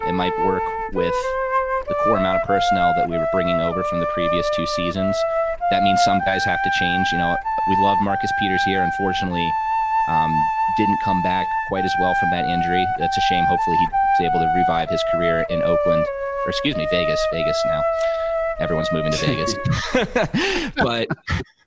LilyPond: \new Staff \with { instrumentName = "flute" } { \time 4/4 \tempo 4 = 97 a'4. b'8 c''4 d''8 e''8 | f''4 e''4 d''2 | e''4 f''4 g''2 | a''4 g''2 a''4~ |
a''2. g''4 | fis''4 g''4 a''8 g''8 fis''4 | e''4 d''4 cis''4 dis''4 | e''2 dis''4 cis''4 | }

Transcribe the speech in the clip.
It might work with the core amount of personnel that we were bringing over from the previous two seasons. That means some guys have to change. You know, we love Marcus Peters here. Unfortunately, um, didn't come back quite as well from that injury. That's a shame. Hopefully, he's able to revive his career in Oakland, or excuse me, Vegas. Vegas now. Everyone's moving to Vegas. but